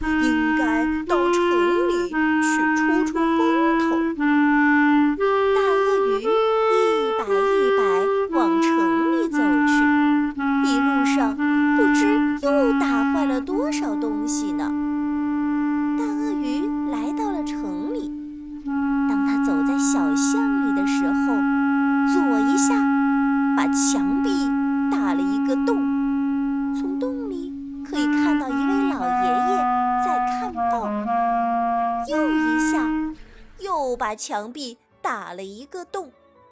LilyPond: \new Staff \with { instrumentName = "clarinet" } { \time 4/4 \tempo 4 = 58 dis'4 f'4 dis'4 e'4 | d'4 g'4 a'4 g'4 | e'4 d'4 cis'4 d'4 | cis'4 d'2.~ |
d'2 cis'2~ | cis'1~ | cis'2. d'8 cis'8 | b4. ais16 gis16 ais4 dis'4 | }